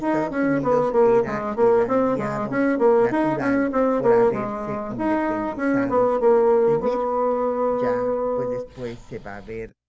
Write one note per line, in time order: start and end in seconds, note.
0.00 0.30 D#4
0.30 0.61 C#4
0.62 0.92 B3
0.92 1.23 A#3
1.26 1.55 G#3
1.55 1.86 A#3
1.87 2.17 C4
2.17 2.48 G#3
2.49 2.78 C#4
2.78 3.09 A#3
3.11 3.39 D#4
3.39 3.70 C#4
3.71 4.02 C4
4.02 4.32 A#3
4.32 4.94 G#3
4.98 5.56 D#4
5.56 5.87 C#4
5.89 6.19 B3
6.19 6.80 A#3
6.80 8.65 B3